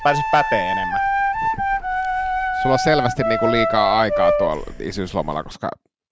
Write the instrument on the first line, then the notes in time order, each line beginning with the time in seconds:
flute
0.00 A5
0.90 G5
1.32 A5
1.57 G5
1.81 F#5
3.16 E5
4.07 D5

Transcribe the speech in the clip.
pääsisi pätee enemmän. Sulla on selvästi niin kuin liikaa aikaa tuolla isyyslomalla, koska